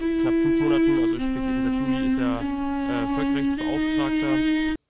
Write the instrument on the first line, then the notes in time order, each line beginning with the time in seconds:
viola
0.00 E4
1.17 C4
2.40 C#4
3.57 D#4